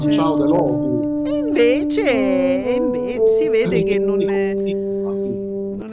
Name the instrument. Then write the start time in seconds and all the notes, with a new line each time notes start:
tuba
0.00 D4
2.10 C4
2.62 B3
3.15 A3
3.67 G3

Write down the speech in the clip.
certo. ciao De Logu. E invece, invece si vede che non è, ah, sì. non